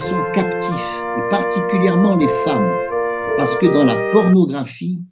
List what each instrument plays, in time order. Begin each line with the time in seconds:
0.00 tuba F3, trombone F4, horn A4, trumpet C5
0.71 tuba A#3, horn A#4, trumpet D5
2.19 tuba A3, trumpet C5, horn C5
2.89 tuba A#3, horn A#4, trumpet D5
3.27 tuba A3
3.62 tuba G3, trombone G4, trumpet D#5